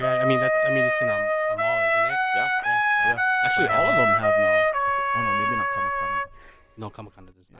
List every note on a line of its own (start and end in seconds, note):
0.00 1.57 D#5
1.57 2.09 E5
2.09 2.62 F#5
2.63 3.15 G#5
3.16 3.68 F#5
3.68 4.21 E5
4.22 4.73 D#5
4.73 6.31 C#5